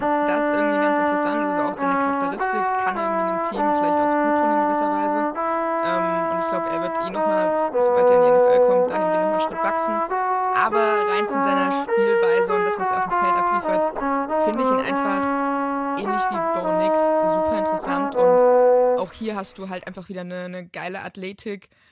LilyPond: \new Staff \with { instrumentName = "trombone" } { \time 4/4 \tempo 4 = 101 d'2. cis'4 | fis'4 e'4 d'2~ | d'4 e'2. | dis'4 b2 dis'4 |
e'4 fis'4 gis'4 cis'4 | ais'4 gis'8 fis'8 f'4 dis'8 cis'8 | dis'8 c'8 cis'2 fis'8 e'8 | dis'2 cis'8 b4. | }